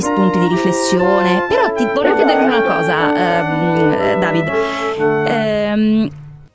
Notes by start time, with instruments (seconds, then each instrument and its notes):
0.00 tuba D4, trombone F4, horn A#4, trumpet A#5
0.49 tuba E4, trombone G4, horn C5
0.98 tuba F4, trombone F4, trumpet A5
1.49 tuba C#4, trombone E4, horn A4
1.75 trumpet G5
1.98 tuba B3, trombone D4, trumpet F#5
2.47 tuba A3, trombone C#4, trumpet G5
2.96 trombone D4, tuba D4, trumpet F#5
3.25 tuba C#4
3.48 tuba B3, horn B4
3.75 tuba A3
3.98 tuba G3, trumpet E5
4.45 tuba A3, trombone C#4, horn A4
4.97 tuba D3, trombone A3, trumpet F#5